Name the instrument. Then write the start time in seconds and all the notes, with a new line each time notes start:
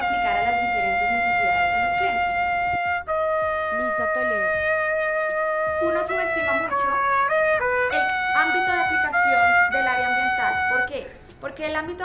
trumpet
0.00 F5
3.07 D#5
6.07 E5
6.69 C#5
7.28 D#5
7.60 B4
7.90 F#5
9.12 F5
9.71 F#5